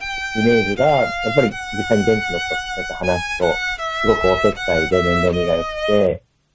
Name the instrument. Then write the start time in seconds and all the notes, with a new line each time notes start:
violin
0.00 G5
0.76 F5
1.51 F#5
3.02 G#5
3.41 F#5
3.78 E5
4.56 F#5
4.91 E5
5.33 D#5